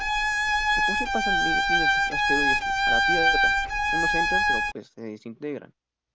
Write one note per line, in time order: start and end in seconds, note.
0.00 1.05 G#5
1.05 2.11 G5
2.11 2.60 G#5
2.60 3.66 G5
3.69 4.72 G#5